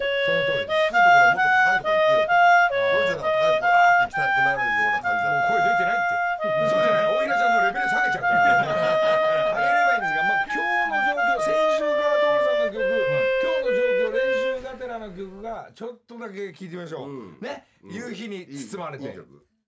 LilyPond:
\new Staff \with { instrumentName = "clarinet" } { \time 4/4 \tempo 4 = 132 cis''4. dis''8 f''4 fis''4 | dis''4 f''4 cis''4 dis''4 | f''4 g''4 gis''4 f''4~ | f''2 dis''2 |
f''4 fis''4 f''4 dis''4~ | dis''4 f''4 g''4 gis''4 | g''8 f''8 dis''4 d''2 | c''2 b'4 c''4 | }